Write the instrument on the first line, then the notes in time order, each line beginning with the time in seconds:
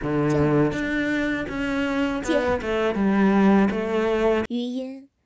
cello
0.02 D3
0.71 D4
1.48 C#4
2.24 B3
2.61 A3
2.94 G3
3.70 A3